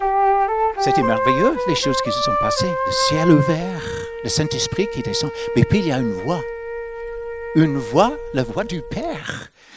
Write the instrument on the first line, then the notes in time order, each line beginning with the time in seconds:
flute
0.00 G4
0.47 A4
0.76 G4
1.01 C5
1.54 B4
1.81 C5
2.05 D5
2.56 C5
3.57 A#4